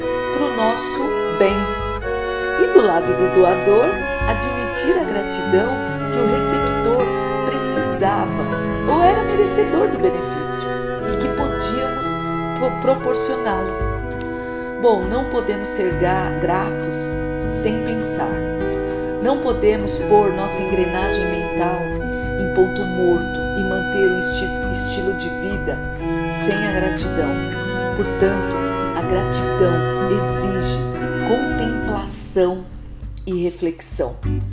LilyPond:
<<
  \new Staff \with { instrumentName = "oboe" } { \time 4/4 \tempo 4 = 60 dis''4 e''4 fis''4 gis''4~ | gis''4 fis''4 e''4 dis''4 | cis''2 dis''4 e''4~ | e''4 fis''2.~ |
fis''1 | gis''2 fis''2~ | fis''2 gis''4 fis''4~ | fis''8 e''8 dis''2 fis''4 | }
  \new Staff \with { instrumentName = "flute" } { \time 4/4 b'2 cis''4 dis''4 | cis''8. b'16 a'4 gis'4. fis'8 | e'4 fis'2 e'4 | gis'4 cis''4 b'2~ |
b'1~ | b'1~ | b'1 | ais'4 fis'2. | }
  \new Staff \with { instrumentName = "cello" } { \time 4/4 fis'4 gis'4 fis'2 | f'4 cis'2 c'4 | gis4 cis'4 b2 | e'2. dis'4~ |
dis'1 | e'2 dis'2~ | dis'2 e'8 dis'8 cis'8 b8 | cis'4 b2 dis'4 | }
  \new Staff \with { instrumentName = "tuba" } { \time 4/4 b4 gis4 ais4 b4 | cis'4 fis4 gis2 | cis4 ais4 b4 gis4 | e4 a4 b2~ |
b1 | e8 fis8 gis8 e8 b2~ | b2 e4 fis4~ | fis4 b,2 b4 | }
>>